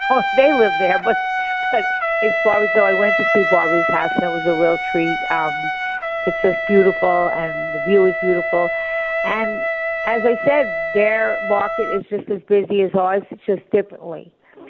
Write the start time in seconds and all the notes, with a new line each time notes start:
0.00 G5
1.02 F#5
2.01 E5
4.00 F#5
6.01 E5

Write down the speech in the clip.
they live there, but but it's Barbie. So I went to see Barbie's house, and it was a real treat. Um, it's just beautiful, and the view is beautiful. And as I said, their market is just as busy as ours, it's just differently.